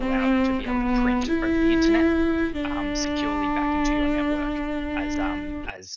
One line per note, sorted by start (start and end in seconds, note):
0.00 0.62 C4
0.65 1.27 B3
1.27 2.53 E4
2.53 5.69 D4